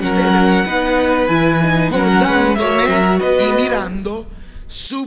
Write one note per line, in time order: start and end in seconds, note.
0.00 0.65 F#3
0.00 0.64 C#4
0.00 0.64 A#4
0.00 1.27 F#5
0.64 1.28 B3
0.64 1.29 D#4
0.64 1.92 B4
1.27 1.91 E3
1.27 1.61 E4
1.27 1.90 G#5
1.61 1.93 D#4
1.91 2.26 F#3
1.91 2.57 C#4
1.91 2.26 A#4
1.91 2.54 F#5
2.26 2.56 G#3
2.26 2.58 B4
2.54 2.87 A#3
2.54 3.86 F#4
2.54 2.88 C#5
2.54 3.18 E5
2.87 3.19 F#3
2.87 3.19 A#4
3.19 3.87 B3
3.19 3.83 B4
3.19 3.84 D#5